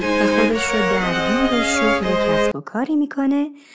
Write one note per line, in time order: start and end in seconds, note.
0.00 0.50 G#3
0.00 0.51 D#4
0.00 0.50 C5
0.00 0.51 G#5
0.50 1.01 A#3
0.50 1.02 A#4
0.50 1.01 C#5
0.50 1.50 F#5
1.01 1.51 C4
1.01 2.51 G#4
1.01 1.75 D#5
1.50 2.02 C#4
1.50 2.01 F5
1.75 2.00 C#5
2.02 2.51 G#3
2.02 2.51 C5
2.02 2.51 D#5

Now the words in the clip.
و خودش رو درگیر شغل و کسب و کاری می‌کنه